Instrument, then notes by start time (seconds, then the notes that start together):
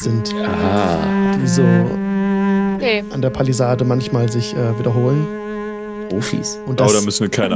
cello
0.01 G#3
0.92 G3
1.41 F3
1.85 G3
2.80 G#3